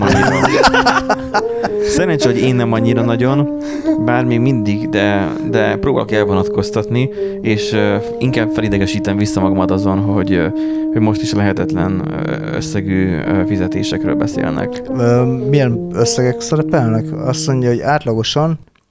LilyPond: \new Staff \with { instrumentName = "tuba" } { \time 4/4 \tempo 4 = 109 c4 c'4. ais8 gis4 | g4 c'4 d'4 dis'4~ | dis'2 g4 gis4~ | gis4 g8 gis8 ais4 dis'4~ |
dis'4 d'2 dis'4~ | dis'4 dis2. | dis'4. d'8 c'8 b8 c'8 ais8 | gis8 f8 ais4 dis2 | }